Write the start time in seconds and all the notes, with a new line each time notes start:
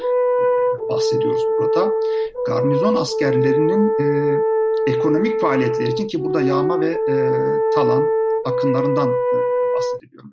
0.00 B4
0.78 A4
2.34 B4
3.07 A4
6.15 F#4
6.91 A4
8.44 B4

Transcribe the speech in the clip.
e, bahsediyoruz burada. Garnizon askerlerinin e, ekonomik faaliyetleri için ki burada yağma ve e, talan akınlarından e, bahsedebiliyorum.